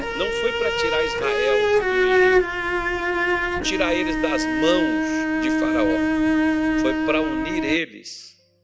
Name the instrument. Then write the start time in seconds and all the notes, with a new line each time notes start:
cello
0.00 A#4
1.21 G#4
1.81 F#4
2.41 F4
3.62 D#4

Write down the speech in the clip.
Não foi para tirar Israel do Egito, tirar eles das mãos de Faraó foi para unir eles